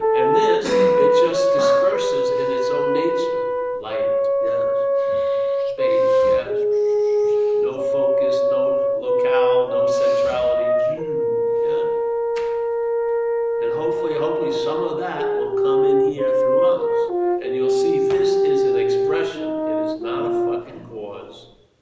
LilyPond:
\new Staff \with { instrumentName = "horn" } { \time 4/4 \tempo 4 = 93 a'4 b'4 cis''4 b'4~ | b'2 cis''2~ | cis''4 c''4 gis'2 | cis''2 b'4 cis''4 |
dis''4 ais'2.~ | ais'2.~ ais'8 gis'8 | g'4 c''4 ais'8 f'8 g'4~ | g'2 dis'4 f'4 | }